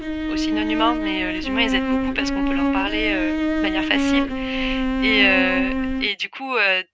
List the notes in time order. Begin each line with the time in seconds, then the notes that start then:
0.00 D#4
1.43 C4
2.16 C#4
2.86 D#4
3.90 C#4
4.28 C4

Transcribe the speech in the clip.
aussi non humains, mais les humains, ils aident beaucoup parce qu'on peut leur parler de manière facile. Et, et du coup,